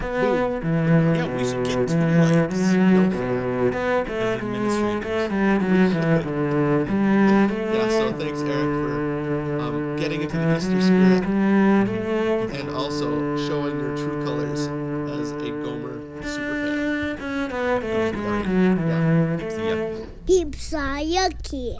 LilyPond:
\new Staff \with { instrumentName = "cello" } { \time 4/4 \tempo 4 = 96 b4 e4 b,4 e4 | fis4 b,4 b8 a8 gis4 | a8 g8 fis8 e8 d4 g4 | a4 d2.~ |
d8 e8 fis4 g4 a4 | d1~ | d2 d'4. cis'8 | b8 a8 gis8 fis8 e4 a4 | }